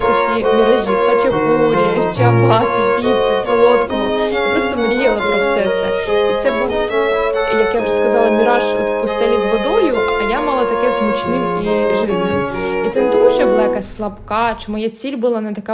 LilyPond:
<<
  \new Staff \with { instrumentName = "violin" } { \time 4/4 \tempo 4 = 139 cis''4 dis''4 cis''4 c''4~ | c''4 ais'4 cis''4 dis''4 | cis''4 dis''4 f''4 fis''4 | f''4 dis''2 cis''8 dis''8 |
e''4 fis''4 gis''2~ | gis''4 dis''2 f''4 | cis''2. c''4 | cis''4 ais'4 gis'4 fis'4 | }
  \new Staff \with { instrumentName = "horn" } { \time 4/4 ais'4 c''4 ais'2 | a'4 f'4 ais'4 c''4 | ais'4 gis'2 ais'8 c''8 | cis''2 c''4 gis'4 |
cis''2 c''2~ | c''1 | ais'2 gis'2~ | gis'4 fis'4 e'2 | }
  \new Staff \with { instrumentName = "trombone" } { \time 4/4 f'4 fis'4 f'4 fis'4 | f'8 dis'8 cis'4 f'4 fis'4 | f'4 dis'4 cis'4. dis'8 | f'8 cis'8 ais'4 gis'4 e'8 dis'8 |
cis'8 e'8 a'4 dis'2~ | dis'4 gis'2 f'4~ | f'2. dis'4 | cis'2 b2 | }
  \new Staff \with { instrumentName = "tuba" } { \time 4/4 ais4 a4 ais4 dis4 | f4 ais,4 ais4 a4 | ais4 c'4 cis'8 c'8 ais4 | gis4 fis4 gis4 cis'8 b8 |
a2 gis2~ | gis2. a4 | ais2 f4 gis8 fis8 | f8 cis8 fis4 gis8 a8 b4 | }
>>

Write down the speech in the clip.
ці міражі, хачапурі, чабати, піци, солодкого. Я просто мріяла про все це. І це був як я вже сказала, міраж от в пустелі з водою, а я мала таке з мучним і жирним. І це не тому, що я була якась слабка, чи моя ціль була не така